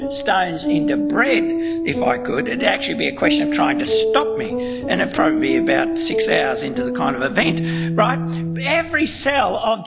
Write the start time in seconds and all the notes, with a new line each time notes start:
0.00 C#4
0.62 D4
1.26 E4
1.93 B3
2.56 C#4
3.21 D4
3.86 A3
4.49 B3
4.82 C#4
5.15 D#4
5.46 E4
6.09 A3
6.74 B3
7.38 E3